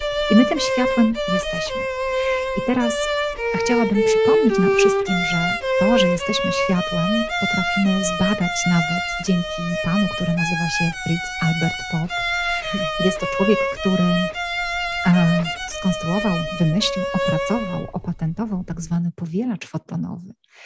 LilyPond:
\new Staff \with { instrumentName = "violin" } { \time 4/4 \tempo 4 = 107 d''4 c''4 d''8 dis''8 c''4~ | c''4 d''4 ais'4 a'4 | g'4 f''4 c''4 cis''4 | dis''4 f''4 dis''4 f''4~ |
f''8 dis''2 gis''4 fis''8~ | fis''4. f''4 dis''4 cis''8~ | cis''8 dis''4 f''4. dis''8 f''16 fis''16 | dis''2 cis''2 | }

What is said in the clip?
I my tym światłem jesteśmy. I teraz chciałabym przypomnieć nam wszystkim, że to, że jesteśmy światłem, potrafimy zbadać nawet dzięki panu, który nazywa się Fritz Albert Pop. Jest to człowiek, który e, skonstruował, wymyślił, opracował, opatentował tak zwany powielacz fotonowy.